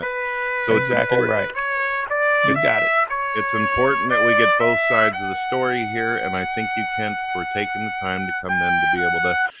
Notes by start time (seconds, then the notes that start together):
0.01 B4
1.55 C#5
2.09 D5
2.55 E5
3.09 C#5
4.09 D5
4.60 E5
5.12 F#5
8.47 G5
8.96 F#5